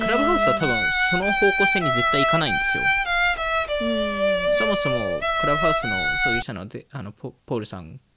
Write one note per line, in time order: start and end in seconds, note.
0.00 0.60 E5
0.60 1.21 F#5
1.21 1.80 G5
1.80 2.42 E5
2.45 3.05 G5
3.05 3.36 F5
3.36 3.67 E5
3.67 5.20 D5
5.21 5.82 E5
5.82 6.42 F#5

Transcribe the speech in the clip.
クラブハウスは多分その方向性に絶対いかないんですよ。うん。そもそもクラブハウスの創業者のであのポポールさん